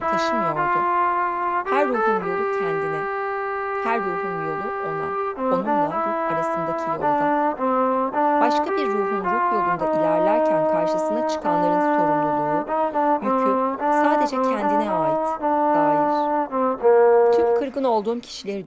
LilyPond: \new Staff \with { instrumentName = "trombone" } { \time 4/4 \tempo 4 = 109 e'4 f'2 g'8 a'8 | g'1~ | g'4.~ g'16 c'8 d'8 e'4~ e'16~ | e'8. d'4 c'4 d'4 g'16~ |
g'8. f'4 dis'2~ dis'16~ | dis'8. d'2~ d'16 dis'8 d'8 | c'4 d'4 c'8 d'8 dis'4 | d'2 c'8 ais4. | }